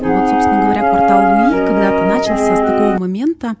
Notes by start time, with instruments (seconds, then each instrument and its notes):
0.00 tuba C4, clarinet D#4, flute G#4 F#5
0.75 tuba C#4, clarinet C#4, flute F5
1.50 tuba F#3, flute A#4 D#5
2.25 tuba G#3, clarinet C4, flute G#4
2.62 flute F#4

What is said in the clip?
И вот, собственно говоря, квартал Луи когда-то начался с такого момента.